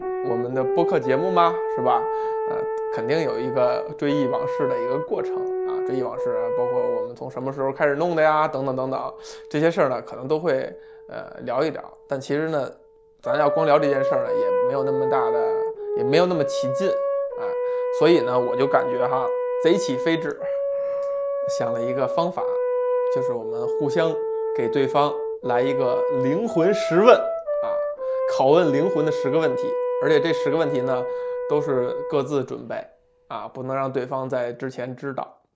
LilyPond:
\new Staff \with { instrumentName = "horn" } { \time 4/4 \tempo 4 = 59 fis'8 g'8 a'2. | b'4 fis'4 b'4 a'4~ | a'1~ | a'4 d''8 cis''8 b'8 a'4 gis'8 |
cis''4 b'2. | cis''2 b'4 a'4~ | a'4 b'4 e''4 d''8 c''8 | b'1 | }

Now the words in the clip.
我们的播客节目嘛，是吧？呃，肯定有一个追忆往事的一个过程啊，追忆往事，包括我们从什么时候开始弄的呀，等等等等，这些事儿呢，可能都会呃聊一聊。但其实呢，咱要光聊这件事儿呢，也没有那么大的，也没有那么起劲啊。所以呢，我就感觉哈，贼起飞智，想了一个方法，就是我们互相。给对方来一个灵魂十问啊，拷问灵魂的十个问题，而且这十个问题呢都是各自准备啊，不能让对方在之前知道。